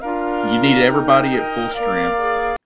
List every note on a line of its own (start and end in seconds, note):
0.00 0.87 D4
0.00 0.82 F4
0.00 1.30 A#4
0.00 0.86 F5
0.82 1.25 D#4
0.82 1.72 D#4
0.88 1.73 G5
1.30 2.16 A#4
1.30 1.74 D#5
1.73 2.56 A#3
1.73 2.56 D5
1.73 2.56 F5
2.18 2.56 G#4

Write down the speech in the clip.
you need everybody at full strength.